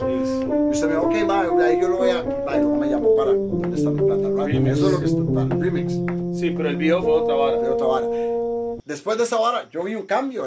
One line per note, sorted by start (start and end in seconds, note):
0.00 0.49 C4
0.49 0.99 D4
1.02 1.49 E4
1.49 1.98 F4
1.98 2.23 B3
2.25 2.50 C#4
2.52 3.01 D4
3.01 3.24 A3
3.24 3.49 G3
3.51 3.73 F3
3.73 3.97 D3
3.97 4.47 G3
4.51 4.72 C3
4.72 4.97 D3
5.01 5.26 E3
5.26 5.48 C3
5.48 6.98 F3
7.02 8.77 A#3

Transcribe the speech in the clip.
Y usted me dijo, ok, mae, ahí yo lo voy a, mae, luego me llamó para, ¿dónde está mi plata? Rata? Remix. Eso es lo que está, para, remix, Sí, pero el video fue otra vara. de otra vara. Después de esa vara, yo vi un cambio.